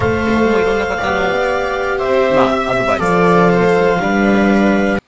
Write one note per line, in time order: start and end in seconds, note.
0.00 0.99 A3
0.00 0.99 A4
0.00 0.97 C5
0.00 1.99 F5
0.97 2.02 B3
0.97 2.98 G4
0.97 1.97 D5
1.98 2.99 C4
1.98 2.48 C5
1.98 2.99 E5
2.50 2.99 E5
2.98 3.99 F3
2.98 3.98 A4
2.98 3.49 D5
2.98 4.99 F5
3.50 4.00 C5
3.99 4.99 G3
3.99 4.99 D4
3.99 4.99 B4